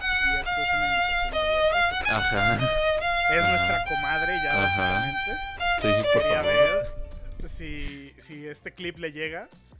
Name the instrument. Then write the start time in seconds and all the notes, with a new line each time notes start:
violin
0.00 F#5
0.45 F5
1.32 D#5
1.72 F5
1.91 F#5
2.04 G#5
2.17 F#5
2.36 F5
2.59 D#5
3.00 F5
3.85 G5
5.59 F5
5.81 D#5
6.03 D5
6.19 D#5
6.43 D5